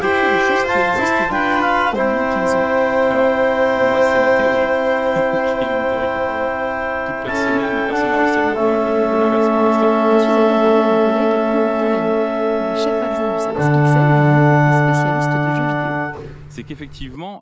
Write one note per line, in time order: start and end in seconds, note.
0.00 0.62 E4
0.00 0.66 G4
0.00 1.31 C5
0.00 0.65 G5
0.62 0.94 F4
0.62 0.97 F4
0.62 1.31 A5
0.97 1.28 E4
1.28 1.92 D4
1.28 1.92 F4
1.28 1.94 B4
1.28 1.60 G5
1.60 1.93 F5
1.92 7.25 C4
1.92 7.90 E4
1.92 7.27 C5
1.92 7.26 G5
7.26 7.91 C#4
7.26 16.16 A4
7.26 7.59 A5
7.61 7.91 G5
7.90 8.54 D4
7.90 8.56 D4
7.90 8.54 F#5
8.54 13.56 A3
8.54 13.54 C#4
8.54 13.54 E5
13.54 16.15 D3
13.54 16.12 D4
13.54 16.16 F#5